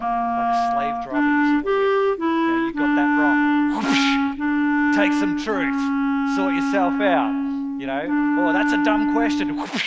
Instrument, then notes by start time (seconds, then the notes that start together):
clarinet
0.00 A#3
1.10 D4
1.63 G4
2.17 E4
2.73 D4
3.79 C#4
4.36 D4
5.47 C#4
8.04 D4